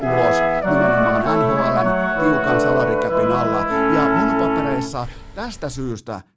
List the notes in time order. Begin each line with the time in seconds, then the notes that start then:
0.00 E3 B3 G#4 E5
0.61 F#3 A3 F#4 D5
0.96 G#3
1.24 A3 E4 C#5
1.52 G#3
1.82 F#3 F#4
2.14 E3
2.43 D3 B4
3.07 E3 G#3 E4
3.68 A2 C#4 A4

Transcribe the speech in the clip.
ulos nimenomaan NHLn tiukan salarikäpin alla. Ja mun papereissa Tästä syystä